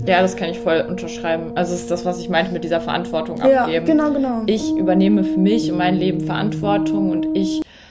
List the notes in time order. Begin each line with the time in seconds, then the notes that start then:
0.00 A#3
4.59 D#4
5.59 D#3
6.62 D#4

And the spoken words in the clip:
Ja, das kann ich voll unterschreiben. Also ist das, was ich meinte mit dieser Verantwortung abgeben. Ja, genau, genau. Ich übernehme für mich und mein Leben Verantwortung und ich